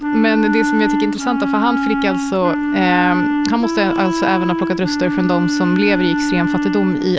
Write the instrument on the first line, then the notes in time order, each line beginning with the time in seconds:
clarinet
0.00 D4
1.16 C#4
2.41 D4
3.59 E4
4.81 D4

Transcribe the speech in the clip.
Men det som jag tycker är intressant, för han fick alltså, eh, han måste alltså även ha plockat röster från de som lever i extrem fattigdom i